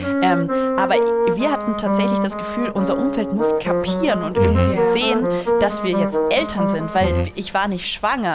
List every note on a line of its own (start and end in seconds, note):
0.00 0.45 C#4
0.47 0.91 C4
0.91 1.36 A#3
1.38 1.83 G#3
1.84 2.28 G3
2.28 2.73 G#3
2.74 3.37 C#3
3.37 3.60 D#3
3.64 3.85 F3
3.85 4.07 F#3
4.07 4.29 G#3
4.34 4.53 A#3
4.53 4.75 C4
4.75 4.97 A#3
5.00 5.20 A3
5.20 5.42 F3
5.45 5.67 A#3
5.67 5.89 G#3
5.91 6.11 G3
6.11 6.33 D#3
6.36 6.55 G#3
6.55 6.77 G3
6.77 7.00 G#3
7.01 7.24 F3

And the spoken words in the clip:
ähm, aber wir hatten tatsächlich das Gefühl, unser Umfeld muss kapieren und irgendwie Ja. sehen, dass wir jetzt Eltern sind, weil Mhm. ich war nicht schwanger.